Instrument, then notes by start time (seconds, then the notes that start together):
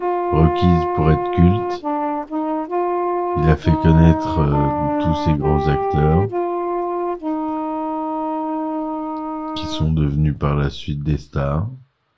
saxophone
0.00 F4
1.80 D4
2.28 D#4
2.67 F4
3.61 D#4
4.48 D4
5.38 G4
6.27 F4
7.16 D#4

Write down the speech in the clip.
requises pour être culte. Il a fait connaître euh, tous ces grands acteurs qui sont devenus par la suite des stars